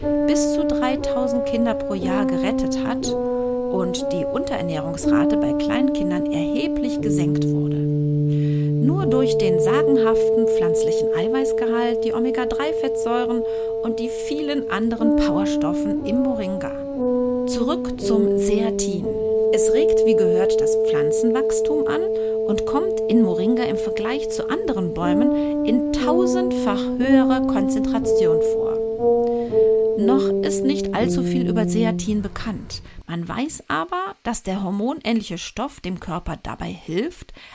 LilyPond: \new Staff \with { instrumentName = "tuba" } { \time 4/4 \tempo 4 = 60 d'4 cis'4 c'4 b4 | cis'4 d'2 d4~ | d4 a2.~ | a2. d'4 |
cis'4 b4 g4 a4~ | a1~ | a4 d'4 b4 c'4 | a4 ais8 a8 g4 f4 | }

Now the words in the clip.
bis zu 3000 Kinder pro Jahr gerettet hat und die Unterernährungsrate bei Kleinkindern erheblich gesenkt wurde. Nur durch den sagenhaften pflanzlichen Eiweißgehalt, die Omega-3-Fettsäuren und die vielen anderen Powerstoffen im Moringa. Zurück zum Seatin. Es regt, wie gehört, das Pflanzenwachstum an und kommt in Moringa im Vergleich zu anderen Bäumen in tausendfach höherer Konzentration vor. Noch ist nicht allzu viel über Seatin bekannt. Man weiß aber, dass der hormonähnliche Stoff dem Körper dabei hilft,